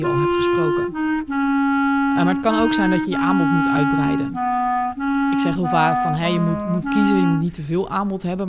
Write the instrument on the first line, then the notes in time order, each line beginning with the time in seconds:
clarinet
0.00 F4
0.90 D#4
1.27 C#4
2.45 D#4
3.08 C#4
4.32 B3
4.95 C#4
5.60 B3
6.19 G#3
6.81 C#4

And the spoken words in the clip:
je al hebt gesproken. Eh, maar het kan ook zijn dat je je aanbod moet uitbreiden. Ik zeg heel vaak van hey, je moet, moet kiezen, je moet niet te veel aanbod hebben.